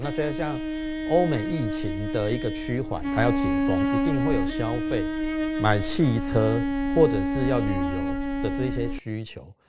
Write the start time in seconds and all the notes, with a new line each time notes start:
0.02 D#4
3.01 C#4
4.49 D#4
6.00 C#4